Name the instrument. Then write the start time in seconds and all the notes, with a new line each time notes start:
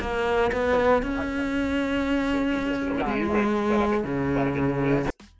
cello
0.00 A#3
0.52 B3
1.02 C#4
3.05 G#3
4.04 C#3